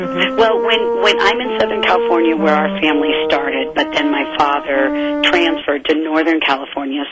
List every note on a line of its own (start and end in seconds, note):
0.00 0.46 C4
0.46 1.40 A#3
1.42 1.89 A3
1.90 2.36 A#3
2.36 2.81 G3
2.81 3.74 D#3
3.74 4.68 D#4
4.72 5.62 D4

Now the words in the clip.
Well, when when I'm in Southern California, where our family started, but then my father transferred to Northern California.